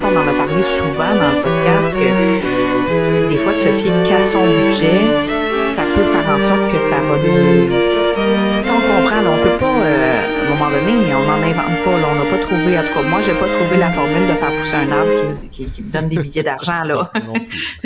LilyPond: <<
  \new Staff \with { instrumentName = "violin" } { \time 4/4 \tempo 4 = 125 b'4 cis''4 d''4 cis''8 d''16 e''16 | cis''4 b'2 cis''4 | d''4 cis''4 d''4 e''4 | d''2 c''2 |
d''4 dis''4 f''4 d''4 | g''2. f''4~ | f''2 g''2 | f''2 g''4 c''4 | }
  \new Staff \with { instrumentName = "violin" } { \time 4/4 fis'2~ fis'8 d''8 b'4 | ais'4 fis'4 gis'4 a'4~ | a'2.~ a'8 g'8 | f'4 ais'2 a'4 |
ais'2 c''4 f'4 | ais'2 c''2 | ais'2. c''4~ | c''4 ais'2 gis'4 | }
  \new Staff \with { instrumentName = "viola" } { \time 4/4 d'4 cis'4 b8 d'8 g'4 | fis'8 e'8 d'4 e'2 | fis'4 e'4 d'4. cis'8 | d'4 g'2 f'4~ |
f'4 ais4 c'4 ais4 | dis'1 | d'2 dis'2~ | dis'4 d'4 dis'2 | }
  \new Staff \with { instrumentName = "cello" } { \time 4/4 b4 ais4 b4 e4 | fis4 b,4 e4 a8 g8 | f8 g8 a8 g8 fis8 d8 a4 | ais8 a8 g4 dis4 f4 |
ais8 a16 ais16 g4 a4 ais4 | dis4 dis'8 d'8 c'8 ais8 gis4 | ais2 dis'8 d'8 c'8 ais8 | gis8 f8 ais4 dis4 gis4 | }
>>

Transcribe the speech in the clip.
on en a parlé souvent dans le podcast que des fois, de se fier qu'à son budget, ça peut faire en sorte que ça va nous on le comprend, là, on peut pas, euh, à un moment donné, on n'en invente pas, là, on n'a pas trouvé, en tout cas, moi, j'ai pas trouvé la formule de faire pousser un arbre qui me, qui, me donne des billets d'argent, là.